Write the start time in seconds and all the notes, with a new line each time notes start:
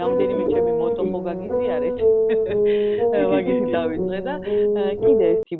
0.01 B3
0.51 A#3
0.99 F#3
1.49 B3
1.98 A3
2.48 G#3
2.98 A#3
3.45 B3
3.97 F#3
4.45 G#3
5.00 A3